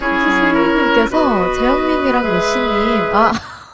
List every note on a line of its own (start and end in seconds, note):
0.00 1.09 C#4
0.00 1.09 E4
0.00 0.54 G#4
0.00 1.09 C#5
0.54 1.09 A#4
1.09 2.22 B3
1.09 2.20 F#4
1.09 3.33 B4
1.09 2.22 D#5
2.22 3.33 G#3
2.22 3.33 G#4
2.22 3.33 E5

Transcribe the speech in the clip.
또 손우이님께서 재영님이랑 로시님, 아,